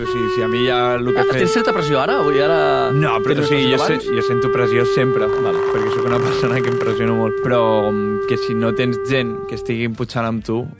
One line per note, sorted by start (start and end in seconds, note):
0.02 1.03 F#4
1.04 1.36 G4
1.36 2.04 A4
2.04 3.36 G4
3.36 4.03 A4
4.03 9.76 G4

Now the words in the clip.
O sigui, si a mi ja el que Ah, he Tens certa pressió ara? Vull dir, ara... No, però o sigui, jo, abans? jo sento pressió sempre, Vale. perquè sóc una persona que em pressiono molt. Però mm, que si no tens gent que estigui imputjant amb tu,